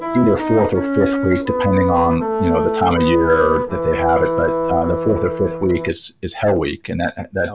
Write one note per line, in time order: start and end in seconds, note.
0.00 0.37 E4
0.37 0.72 D#4
0.72 1.44 C#4
1.44 2.18 B3
2.19 2.93 A3
2.93 3.67 B3
3.68 5.90 E3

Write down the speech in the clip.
either fourth or fifth week, depending on you know the time of year that they have it. But uh, the fourth or fifth week is is Hell Week, and that that hell